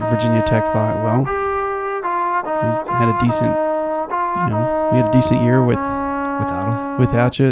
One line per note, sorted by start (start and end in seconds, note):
0.00 1.22 D#4
1.25 2.03 G4
2.03 2.44 F4
2.45 2.86 D#4
2.87 3.27 F4
3.27 4.08 D#4
4.10 4.51 F4
4.51 5.70 D#4
5.70 7.33 C#4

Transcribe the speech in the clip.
Virginia Tech thought, well, we had a decent, you know, we had a decent year with without him, without you.